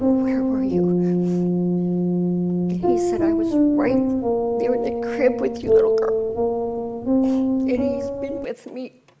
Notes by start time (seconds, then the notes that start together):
0.00 C4
0.70 F3
2.83 F4
3.18 E4
3.50 D4
3.88 C4
4.22 A#3
5.66 A3
6.35 A#3
7.05 C4
7.77 C#4